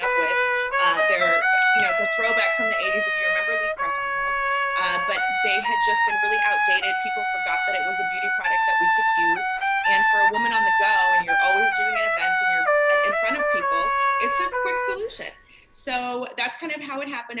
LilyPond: \new Staff \with { instrumentName = "trumpet" } { \time 4/4 \tempo 4 = 128 b'4. cis''8 dis''8 e''8 fis''4 | e''2 dis''2 | cis''2. fis''4 | ais''4 gis''4. fis''4.~ |
fis''2 a''2 | fis''8 g''8 a''4 ais''8 a''4. | g''4 fis''8 e''8 fis''4 d''4 | e''8 d''8 cis''2 b'4 | }